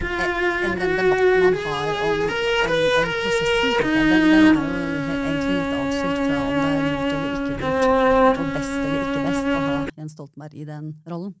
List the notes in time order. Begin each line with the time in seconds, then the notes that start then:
0.00 F4
0.77 F#4
1.52 G#4
2.29 A#4
2.67 B4
3.03 A#4
3.82 D#4
4.55 C#4
7.61 C4
8.35 C#4